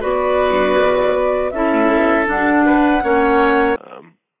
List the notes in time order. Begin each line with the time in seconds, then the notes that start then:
0.00 B3 F#4 B4 D5
1.50 C#4 E4 A4 E5
2.25 D4 F#5
2.65 B4
3.02 A#3 C#4 C#5